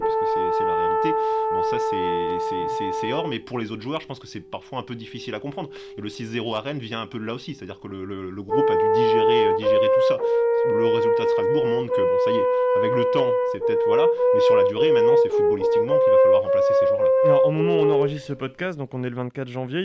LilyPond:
\new Staff \with { instrumentName = "horn" } { \time 4/4 \tempo 4 = 106 a'1~ | a'2 g'2~ | g'1~ | g'2. a'4~ |
a'4 c''4 ais'2~ | ais'4 b'2. | ais'4 b'4 ais'4 gis'8 ais'8 | c''4 cis''4 c''4 gis'4 | }